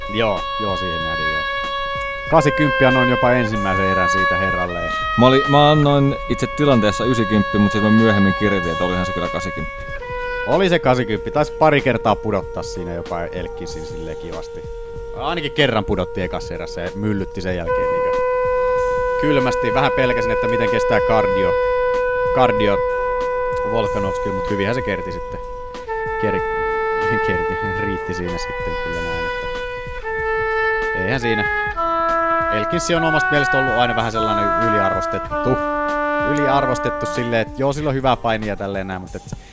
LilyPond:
\new Staff \with { instrumentName = "oboe" } { \time 4/4 \tempo 4 = 51 cis''2 c''4 cis''4 | dis''4 cis''2.~ | cis''8 b'8 ais'2.~ | ais'2. b'4~ |
b'1~ | b'2 a'2 | b'4. a'4 gis'8 e'4 | fis'4 e'4 d'2 | }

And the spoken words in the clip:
Joo, joo, siihen nähden joo. 80 annoin jopa ensimmäisen erän siitä herralle. Mä, oli, mä annoin itse tilanteessa 90, mutta sitten mä myöhemmin kirjoitin, että olihan se kyllä 80. Oli se 80. Taisi pari kertaa pudottaa siinä jopa Elkinsin silleen kivasti. Ainakin kerran pudotti ekassa erässä ja myllytti sen jälkeen niin kylmästi. Vähän pelkäsin, että miten kestää kardio, kardio Volkanovski, mutta hyvinhän se kerti sitten. Ker, kerti, riitti siinä sitten kyllä näin, että eihän siinä. Elkinsi on omasta mielestä ollut aina vähän sellainen yliarvostettu. Yliarvostettu silleen, että joo, sillä on hyvää painia tälleen näin, mutta että